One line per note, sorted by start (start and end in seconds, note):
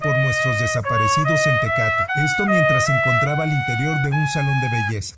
0.00 0.82 D#5
0.83 1.24 C#5
1.24 1.65 D#5
1.65 2.06 E5
2.08 2.47 F#5
2.47 2.86 D#5
2.86 3.26 E5
3.26 4.08 F#5
4.10 4.91 G#5